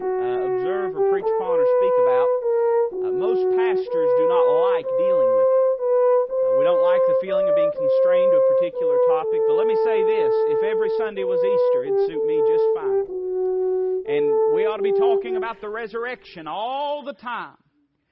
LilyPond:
\new Staff \with { instrumentName = "horn" } { \time 4/4 \tempo 4 = 124 fis'2 g'8 a'8 b'4~ | b'4 ais'4 fis'2 | b'2 c''2 | b'4 c''2 d''4 |
c''2 b'4 a'4~ | a'2. b'4~ | b'8 g'8 a'4. g'8 fis'4~ | fis'4 a'4. g'4 fis'8 | }